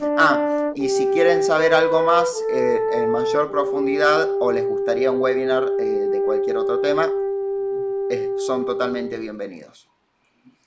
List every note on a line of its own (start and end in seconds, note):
0.00 0.77 D4
0.79 1.55 G4
1.55 2.33 B4
2.33 3.49 A4
3.49 9.33 G4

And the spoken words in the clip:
Ah, y si quieren saber algo más eh, en mayor profundidad o les gustaría un webinar eh, de cualquier otro tema, eh, son totalmente bienvenidos.